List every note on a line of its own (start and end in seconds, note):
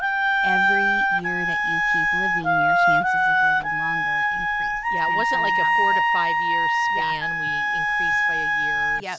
0.00 1.20 G5
1.23 2.43 G#5
2.43 3.02 F5
3.02 3.62 F#5
3.62 4.82 G#5
4.83 7.20 A#5
7.20 9.00 G#5